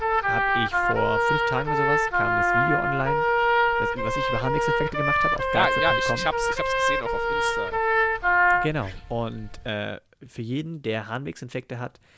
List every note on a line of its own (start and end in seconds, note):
0.00 0.22 A4
0.22 0.69 G4
0.71 0.94 F4
0.94 1.64 A#4
1.66 2.11 A4
2.11 3.04 F4
3.04 3.96 A#4
3.96 4.43 C5
4.43 4.90 A#4
4.93 5.38 D5
5.38 6.31 C5
6.31 6.55 A#4
6.56 7.02 C5
7.04 7.71 A#4
7.71 8.18 A4
8.22 8.69 F4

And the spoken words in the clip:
habe ich vor fünf Tagen oder sowas, kam das Video online, was, was ich über Harnwegsinfekte gemacht habe auf Ja, geizer.com. ja, ich, ich, hab's, ich hab's gesehen auch auf Insta. Genau. Und äh, für jeden, der Harnwegsinfekte hat,